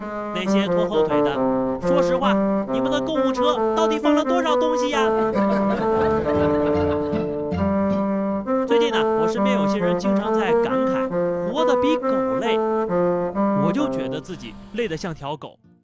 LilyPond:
\new Staff \with { instrumentName = "bassoon" } { \time 4/4 \tempo 4 = 135 gis4 g8 f8 dis8 d8 c4 | f4 g4 c4 c'8 b8 | a4 d'8 c'8 b4 a4 | g4 a4 d2~ |
d4 g2 c'8 ais8 | a4 g4 f8 g8 a8 ais8 | c'4 f4 b4 c'4 | a4 f4 g4 c4 | }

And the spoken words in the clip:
那些拖后腿的，说实话，你们的购物车到底放了多少东西呀？最近呢，我身边有些人经常在感慨活得比狗累，我就觉得自己累得像条狗，